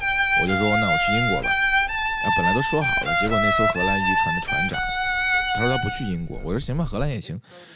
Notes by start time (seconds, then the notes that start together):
0.00 G5
0.48 F5
1.43 G5
1.88 A5
2.80 G5
3.05 F5
3.30 E5
3.74 A5
4.47 G5
4.73 F#5